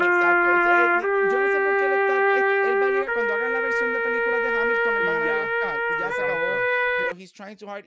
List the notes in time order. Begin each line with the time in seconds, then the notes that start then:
0.00 F4
1.02 G4
3.07 A#4
6.10 B4